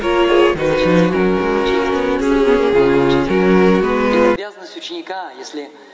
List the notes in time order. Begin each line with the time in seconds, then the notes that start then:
0.00 A#3 F4 A#4 C#5
0.28 G#4
0.54 D#3 D#4 F#4 B4
0.84 F3
1.09 F#3 C#4 A#4
1.40 G#3
1.66 A#3
1.93 B3
2.19 C#4 G#4
2.45 B3
2.59 A#3
2.72 C#3 C#4 F4
3.27 F#3 F#4 A#4
3.80 G#3 B3 B4
4.10 F4